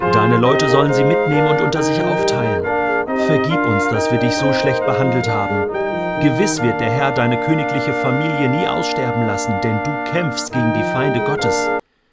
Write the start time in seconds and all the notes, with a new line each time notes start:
0.00 F3 F4 G#4 C5
0.42 C4 D#4 G4 D#5
0.68 A#3
0.86 G#3 C5 F5
1.31 A#3 D4 A#4
1.74 D#3 D#4 G5
1.98 F3
2.17 G3
2.40 G#3
2.62 A#3 D4 F5
2.85 G#4
3.06 C4 D#4 G4 D#5
3.49 D4 F4 A#4 F5
3.93 D#4 G5
4.15 D4
4.37 C4 C5
4.62 A#3
4.81 G#3 F5
5.02 F3
5.22 A#3 D4 A#4
5.48 G#3
5.67 G3 D#4 G5
5.91 F3
6.16 D#3
6.55 A#3 D4 F5
10.50 D#3 D#4 G5
10.73 F3
10.96 G3
11.16 G#3
11.36 A#3 D4 F5
11.62 G#4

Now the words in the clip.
Deine Leute sollen sie mitnehmen und unter sich aufteilen. Vergib uns, dass wir dich so schlecht behandelt haben. Gewiss wird der Herr deine königliche Familie nie aussterben lassen, denn du kämpfst gegen die Feinde Gottes.